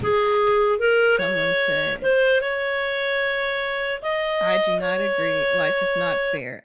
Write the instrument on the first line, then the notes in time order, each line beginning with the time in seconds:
clarinet
0.02 G#4
0.79 A#4
1.18 C#5
2.02 C5
2.41 C#5
4.02 D#5
4.80 C#5